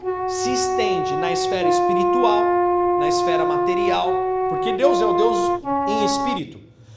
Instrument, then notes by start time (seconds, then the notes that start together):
saxophone
0.00 F#4
1.57 F4
4.00 F#4
4.78 F4
5.59 C#4